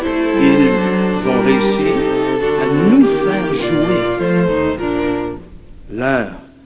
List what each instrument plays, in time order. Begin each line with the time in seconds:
0.00 viola E4, violin A4 C5
0.07 cello A3
0.33 cello G3
0.59 cello F#3, viola D4
1.22 cello G3, violin G4 A#4
1.80 cello C3, viola D#4, violin A4
2.40 cello D3, viola D4, violin F#4
2.71 viola C4
2.98 cello D#3, viola A#3, violin G4
3.59 cello A#2, violin F4 D5
4.18 cello F3, viola A3, violin C5
4.48 cello D#2, violin D#4
4.77 cello A#2, viola F3, violin D4 A#4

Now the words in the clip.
ils ont réussi à nous faire jouer leur